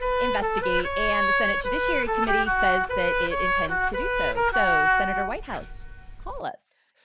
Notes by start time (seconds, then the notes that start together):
0.00 B4
0.41 A4
0.62 B4
0.83 C#5
1.64 B4
2.06 A4
2.26 G4
2.45 F#4
2.89 B4
3.30 C#5
3.68 F#4
3.93 B4
4.35 A#4
4.52 F#4